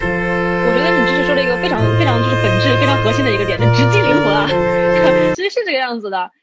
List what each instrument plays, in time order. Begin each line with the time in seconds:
0.00 tuba F3, cello F4, oboe A4, violin C5
1.77 tuba A2, oboe C5, violin D#5
3.57 tuba A#2, oboe A#4, violin D5
4.04 tuba D3
4.47 tuba F3, oboe A4, violin C5
4.93 cello D#4